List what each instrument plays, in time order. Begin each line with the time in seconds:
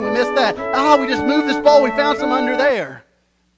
0.00 tuba B3, trombone D4, horn G#4, trumpet D5
0.55 tuba C#4, trombone E4, horn A4, trumpet E5
1.08 tuba D4, trombone D4, trumpet F#5
1.64 trombone A3, tuba C#4, trumpet E5
2.17 tuba D4, trombone D4, trumpet F#5